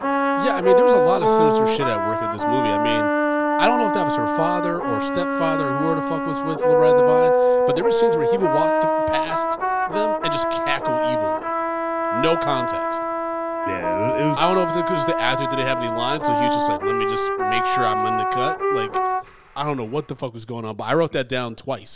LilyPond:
\new Staff \with { instrumentName = "trombone" } { \time 4/4 \tempo 4 = 100 cis'4 b4 a4 e'4 | d'1 | cis'2. b4~ | b4 ais4 dis'4. e'8 |
fis'8 dis'8 e'4 dis'4 e'4~ | e'2. dis'4 | e'2. d'4 | g'4 fis'2 g'8 fis'8 | }